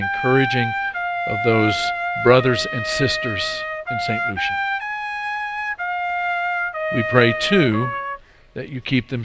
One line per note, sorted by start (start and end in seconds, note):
0.00 0.93 G5
0.93 2.38 F5
2.38 3.83 D#5
3.86 4.34 F5
4.35 4.80 G5
4.80 5.77 G#5
5.78 6.73 F5
6.73 7.70 D#5
7.72 8.20 C#5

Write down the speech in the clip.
encouraging of those brothers and sisters in St. Lucia. We pray, too, that you keep them